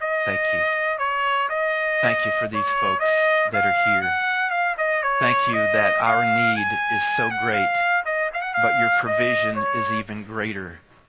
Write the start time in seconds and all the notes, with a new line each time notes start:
0.00 D#5
0.98 C#5
1.49 D#5
2.53 C#5
2.99 D#5
3.52 F5
4.01 F#5
4.50 F5
4.77 D#5
5.02 C#5
5.52 D#5
6.05 F5
6.55 G#5
7.31 F#5
7.53 F5
8.05 D#5
8.33 F5
8.41 F#5
8.53 F5
9.05 D#5
9.54 C#5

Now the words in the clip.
thank you. Thank you for these folks that are here. Thank you that our need is so great, but your provision is even greater.